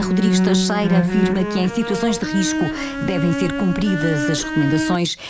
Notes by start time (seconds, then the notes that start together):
0.00 F#3
0.83 F3
1.08 F#3
1.36 G#3
1.66 A#3
2.21 D#4
2.74 C#4
3.84 D4
4.41 D#4